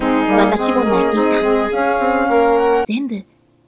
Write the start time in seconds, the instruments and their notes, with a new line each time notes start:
0.00 bassoon G#3, saxophone C4, violin D#4, flute G#4
0.27 bassoon G3, saxophone A#3
0.55 bassoon G#3, saxophone C4, violin G#4, flute D#5
0.84 bassoon A#3, saxophone C#4
1.13 bassoon C4, saxophone D#4
1.40 bassoon G#3, saxophone C4
1.72 bassoon C#4, saxophone C#4, flute F5
1.99 bassoon C4
2.28 bassoon A#3, violin A#4
2.57 flute F#5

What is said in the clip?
私も泣いていた。全部、